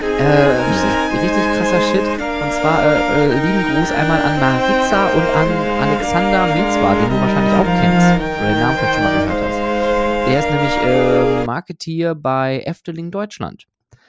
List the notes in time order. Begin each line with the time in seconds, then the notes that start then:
0.00 C4 D#4 G#4 G#5
0.56 A#4
1.09 G#3 C5
2.18 A#3 D4 A#4 F5
3.28 D#4 G5
3.87 D4
4.35 C4 C5
4.92 A#3
5.45 G#3 F5
6.00 A#3 D4 A#4
6.57 G#3
7.09 G3 D#4 D#5
7.65 F3 F5
8.19 D#3 G5
8.74 C5
9.01 D5
9.27 G#3 C5 F5
10.35 A#3 D4 A#4
10.92 G#4